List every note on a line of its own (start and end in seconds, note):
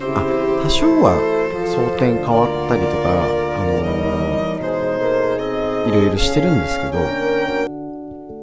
0.00 0.77 C4
0.00 1.52 E4
0.00 0.77 G4
0.00 2.29 C5
0.78 1.51 A3
0.78 2.30 A4
1.51 2.28 F3
1.51 3.83 F4
2.30 3.83 A#3
2.30 4.61 A#4
2.30 3.83 D5
3.83 4.60 G3
3.83 6.15 D#4
3.83 4.60 D#5
4.60 4.99 G#3
4.60 6.93 G#4
4.60 5.38 C5
5.00 5.37 A#3
5.37 6.14 C4
5.37 6.15 D#5
6.15 7.67 C#4
6.15 6.92 C#4
6.15 6.92 F5
6.92 7.67 A#3
6.92 7.67 A#4
6.92 7.67 G5